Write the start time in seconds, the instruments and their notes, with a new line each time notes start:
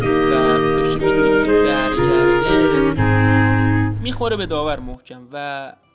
0.00 tuba D#3, viola A#3, clarinet G4, oboe D#5
0.98 tuba G3, viola D#4, clarinet A#4, oboe A#4
1.45 tuba G#3, clarinet G#4, oboe C5
1.96 tuba C#3, viola F4, oboe A#4
2.43 tuba D#3, viola D#4, clarinet G4
2.72 viola C#4
2.95 tuba G#2, viola C4, clarinet D#4, oboe G#4